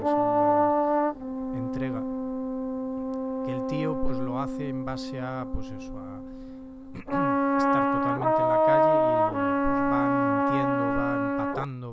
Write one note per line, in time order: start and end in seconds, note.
0.00 1.13 D4
1.14 7.07 C4
7.07 8.20 C#4
8.22 9.31 D#4
9.31 11.58 C#4